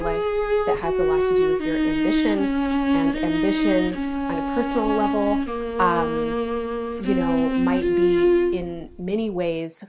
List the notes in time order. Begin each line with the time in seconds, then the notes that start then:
0.00 G#4
0.83 F#4
1.59 D#4
2.36 C#4
3.13 D#4
3.94 C#4
5.47 A#3
7.04 C4
7.81 F4